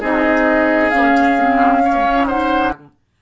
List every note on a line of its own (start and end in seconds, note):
0.00 0.91 C4
0.00 0.91 D#4
0.00 1.82 G#4
0.00 0.89 D#5
0.89 2.73 C#4
0.89 1.38 C#4
0.89 2.26 F5
1.38 1.83 C4
1.83 2.28 C#4
1.83 2.27 C#5
2.27 2.73 D#4
2.27 2.72 C5
2.27 2.73 F#5